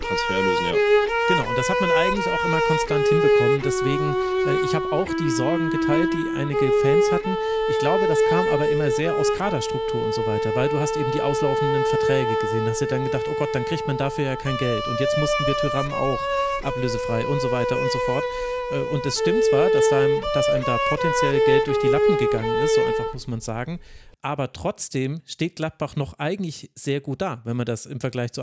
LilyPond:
\new Staff \with { instrumentName = "violin" } { \time 4/4 \tempo 4 = 83 ais'4 gis'8 ais'8 b'4 ais'4 | gis'4 fis'2 e'4~ | e'4 gis'4 a'2~ | a'8 gis'8 a'2.~ |
a'1 | d''2 cis''4 b'4~ | b'2~ b'8 a'4. | d''8 cis''8 b'8 a'8 gis'4 a'4 | }